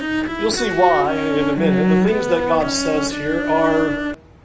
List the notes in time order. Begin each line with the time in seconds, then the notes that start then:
0.00 D#4
0.27 E4
0.56 F#4
1.06 C#4
1.57 F#3
2.09 B3
2.62 C#4
3.11 D4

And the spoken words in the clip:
You'll see why in a minute. The things that God says here are